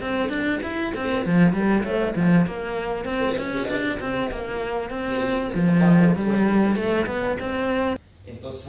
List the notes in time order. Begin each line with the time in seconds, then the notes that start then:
0.00 C4
0.29 D4
0.62 E4
0.94 C4
1.25 F3
1.53 G3
1.83 A3
2.15 F3
2.46 A#3
3.04 C4
3.37 C#4
3.68 D4
3.99 C4
4.31 A#3
4.90 C4
5.55 F3
6.15 G3
6.75 A3
7.06 B3
7.39 C4